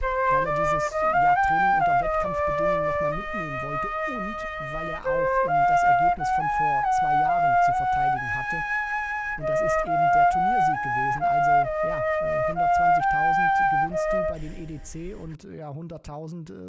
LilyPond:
\new Staff \with { instrumentName = "flute" } { \time 4/4 \tempo 4 = 134 c''4 d''4 dis''8 f''8 g''4 | f''8 dis''8 d''2 dis''4~ | dis''2.~ dis''16 c''8.~ | c''16 f''4. fis''8 gis''4 fis''8.~ |
fis''16 f''4 fis''4 gis''4.~ gis''16~ | gis''4 dis''4 f''4 fis''4 | gis''4 f''4 dis''2 | f''4 g''2 dis''4 | }